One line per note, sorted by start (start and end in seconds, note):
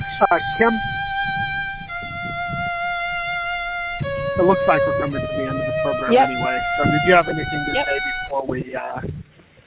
0.00 1.87 G5
1.87 4.02 F5
4.02 5.09 C#5
5.12 6.18 D#5
6.18 7.22 F5
7.22 8.29 F#5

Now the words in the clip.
uh, Kim, it looks like we're coming to the end of the program yep. anyway. So did you have anything to yep. say before we uh,